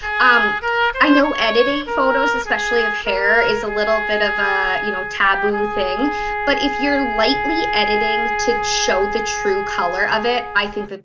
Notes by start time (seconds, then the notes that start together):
0.01 G#4
0.62 A#4
0.94 C5
1.22 C#5
1.86 A#4
2.45 G#4
3.04 A#4
3.67 G#4
5.22 G4
5.52 G#4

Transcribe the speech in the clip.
Um, I know editing photos, especially of hair, is a little bit of a you know taboo thing. But if you're lightly editing to show the true color of it, I think that